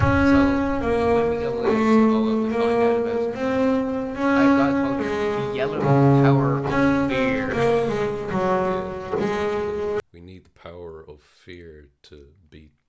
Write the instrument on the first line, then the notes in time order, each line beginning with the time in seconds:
double bass
0.00 C#4
0.81 A#3
1.68 A3
2.51 A#3
3.34 C4
4.15 C#4
4.99 G#3
5.83 C#3
6.70 C#4
7.09 C4
7.52 A#3
7.88 G#3
8.30 F#3
9.19 G#3